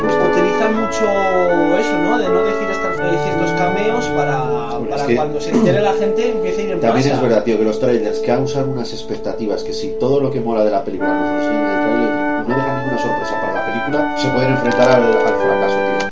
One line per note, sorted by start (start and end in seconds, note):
0.00 0.76 B3
0.00 0.74 D4
0.00 0.73 G#4
0.00 0.76 D5
0.74 1.49 C#4
0.74 1.47 E4
0.74 14.65 A4
0.74 1.48 E5
1.48 2.21 D4
1.48 2.22 D4
1.48 2.21 F#5
2.22 2.94 A3
2.22 2.95 C#4
2.22 2.97 E5
2.94 3.30 D3
2.94 4.41 D4
2.94 4.40 F#5
3.31 3.67 E3
3.68 4.04 F#3
4.05 4.41 D3
4.40 10.99 A3
4.40 10.98 C#4
4.40 10.98 E5
10.98 12.45 D4
10.98 12.44 D4
10.98 12.46 F#5
12.44 13.90 C#4
12.44 12.84 E4
12.44 13.54 A5
12.84 13.20 D4
13.20 13.93 E4
13.54 13.90 G5
13.90 14.27 D4
13.90 16.09 D4
13.90 14.63 F#5
14.29 14.66 C#4
14.65 15.03 B3
14.65 16.09 B4
14.65 15.00 G5
15.00 15.39 A3
15.00 15.37 F#5
15.38 16.09 G3
15.38 16.09 G5